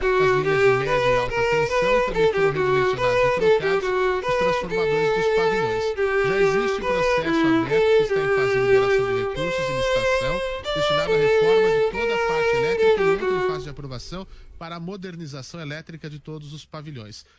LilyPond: \new Staff \with { instrumentName = "violin" } { \time 4/4 \tempo 4 = 141 fis'4 g'4 b'4 ais'4 | b'4 a'8 g'8 fis'4 b'4 | a'8 g'8 fis'4 b'4 a'4~ | a'2 g'2 |
b'4 e'4 a'4 g'4~ | g'2 c''2~ | c''4 d''4 a'2 | ais'2 a'8 g'8 fis'4 | }